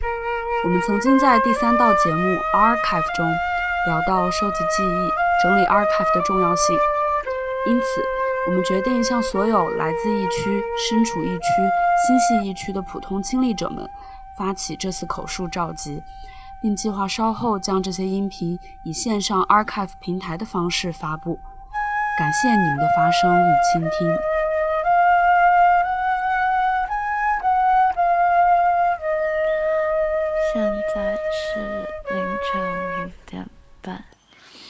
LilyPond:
\new Staff \with { instrumentName = "flute" } { \time 4/4 \tempo 4 = 58 ais'4 c''8 d''8 dis''4 f''4 | dis''4 f''8 dis''8 d''4 c''4~ | c''4 ais'2 f''4 | g''1~ |
g''1~ | g''4 gis''4 f''4 dis''4 | f''4 fis''4 gis''8 fis''8 f''4 | dis''2. cis''4 | }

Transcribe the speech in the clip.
我们曾经在第三道节目 archive 中 聊到收集记忆、整理 archive 的重要性，因此我们决定向所有来自疫区、身处疫区、心系疫区的普通亲历者们发起这次口述召集，并计划稍后将这些音频以线上 archive 平台的方式发布。感谢你们的发声与倾听。现在是凌晨五点半，